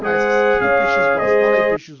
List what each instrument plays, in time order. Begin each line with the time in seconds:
0.00 tuba G#3, trombone G#4, horn C5, trumpet F#5
0.60 tuba C#4, horn C#5, trumpet F5
1.18 tuba G#3, horn C5, trumpet D#5